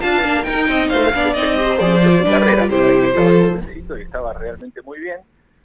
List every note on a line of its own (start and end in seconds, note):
0.00 0.23 D4
0.00 0.23 F4
0.00 0.45 F5
0.00 0.43 A5
0.23 0.45 A#3
0.23 0.43 D4
0.43 1.10 D#4
0.43 0.68 A#4
0.43 0.87 G5
0.49 0.68 D#4
0.68 0.90 C4
0.68 0.89 D#5
0.88 1.14 A3
0.88 1.11 C5
0.88 1.33 F5
1.14 1.36 B3
1.14 1.36 D4
1.14 1.57 D5
1.33 1.79 C4
1.33 1.56 D#4
1.33 1.78 D#5
1.56 1.78 G4
1.56 2.24 C5
1.79 2.24 F3
1.79 2.01 G#4
1.79 2.68 D5
2.01 2.21 F4
2.21 2.70 G3
2.21 2.44 D4
2.21 2.69 B4
2.46 2.57 G4
2.59 2.70 F4
2.69 3.15 C3
2.69 3.13 E4
2.69 3.14 G4
2.69 3.59 C5
3.13 3.61 F3
3.13 3.58 F4
3.13 3.60 A4